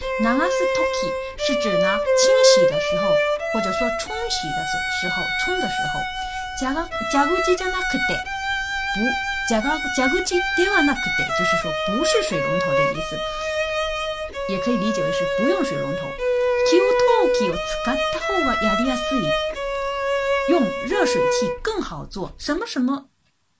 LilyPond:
\new Staff \with { instrumentName = "violin" } { \time 4/4 \tempo 4 = 89 c''2 d''4 c''4 | d''4 e''4 fis''2~ | fis''2~ fis''16 e''4 fis''8.~ | fis''16 g''2 fis''4 g''8.~ |
g''16 fis''8 e''8 dis''4 cis''4 dis''8.~ | dis''4~ dis''16 cis''2~ cis''8. | b'2 dis''4 e''4 | dis''4 cis''2 b'4 | }